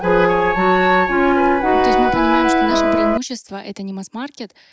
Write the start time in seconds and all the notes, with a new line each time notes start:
0.00 F3 G#4 B4 G#5
0.27 C#5
0.53 F#3 F#4 A5
1.07 C#4 F4 G#5
1.36 B4
1.60 D#4 F#4 F#5
2.11 E4 G#5
2.42 F#5
2.68 G#3 E5